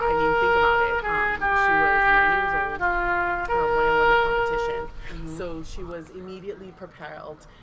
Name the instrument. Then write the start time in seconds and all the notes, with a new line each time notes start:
oboe
0.00 A#4
1.02 G#4
1.40 G4
2.79 F4
3.48 A#4